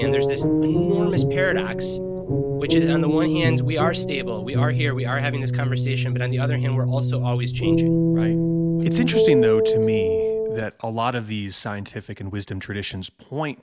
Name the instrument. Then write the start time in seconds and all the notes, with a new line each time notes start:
tuba
0.00 C#3
0.40 D#3
0.73 F3
1.16 C#3
1.50 F#3
2.29 C#3
2.68 E3
3.04 D#3
3.42 B2
3.78 F#3
4.52 B2
7.62 E3
9.11 A3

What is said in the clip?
And there's this enormous paradox which is on the one hand, we are stable, we are here, we are having this conversation, but on the other hand, we're also always changing. Right. It's interesting, though, to me that a lot of these scientific and wisdom traditions point